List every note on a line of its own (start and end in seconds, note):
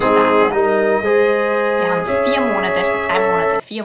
0.00 0.52 G#3
0.00 0.51 C4
0.00 0.52 D#4
0.00 0.51 G#4
0.51 1.00 G3
0.51 1.03 D#4
0.51 1.03 A#4
0.51 2.06 D#5
1.00 2.04 G#3
1.00 3.11 G#4
1.00 2.06 C5
2.06 3.60 C#4
2.06 3.60 C#5
2.06 3.60 E5
3.12 3.60 A4